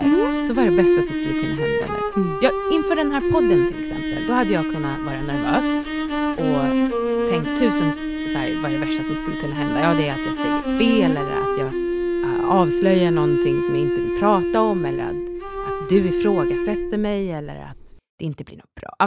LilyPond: \new Staff \with { instrumentName = "viola" } { \time 4/4 \tempo 4 = 113 d'4 f'4 dis'4 ais'8 gis'8 | g'2 f'4 dis'4~ | dis'2 d'4 dis'8 d'8 | c'4 ais4 d'4 dis'4~ |
dis'2 d'4 dis'8 d'8 | c'4 g'4 f'2~ | f'1~ | f'4 g'4 f'2 | }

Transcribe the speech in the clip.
Mm. Så vad är det bästa som skulle kunna hända nu? Mm. Jag, inför den här podden till exempel, då hade jag kunnat vara nervös och tänkt tusen, så här, vad är det värsta som skulle kunna hända? Ja, det är att jag säger fel eller att jag uh, avslöjar någonting som jag inte vill prata om eller att, att du ifrågasätter mig eller att det inte blir något bra.